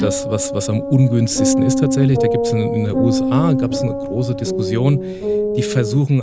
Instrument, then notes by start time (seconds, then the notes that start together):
tuba
0.00 C#4
1.36 C4
2.14 A#3
2.93 C4
3.70 C#4
4.44 F#3
5.21 G#3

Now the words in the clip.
das, was, was am ungünstigsten ist tatsächlich. Da gibt es in, in der USA, gab es eine große Diskussion, die versuchen